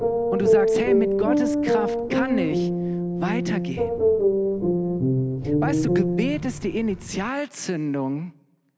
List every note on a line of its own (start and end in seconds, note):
0.00 0.42 A#3
0.42 0.84 A3
0.85 1.24 G3
1.24 1.66 D4
1.66 2.08 A#3
2.10 2.50 C4
2.50 3.76 F3
3.77 3.98 A#3
3.99 4.18 A3
4.18 4.60 G3
4.61 4.99 F3
4.99 5.41 C3
5.44 5.63 D3
5.63 5.84 D#3
5.87 6.29 F3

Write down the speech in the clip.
und du sagst, hey, mit Gottes Kraft kann ich weitergehen. Weißt du, Gebet ist die Initialzündung